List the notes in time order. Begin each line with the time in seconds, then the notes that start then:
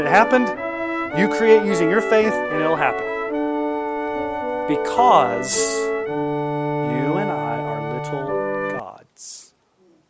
0.00 B3 D4 G#4 D5
0.29 F#4
0.54 C#4 E4 E5
1.09 D4 A4 F#5
1.64 A3 C#4 E5
1.93 G4
2.20 B3 D4 F#4 D5
2.50 G4 B4
2.74 C#4 F#4 A4 E5
3.05 E4
3.28 D4 F#5
4.14 C#4
4.40 B3 B4
4.68 A3
4.96 G3 E5
5.52 A3 C#4 A4
6.06 D3 D4 F#5
8.26 G3 B4 D5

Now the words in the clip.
it happened. You create using your faith and it'll happen. Because you and I are little gods.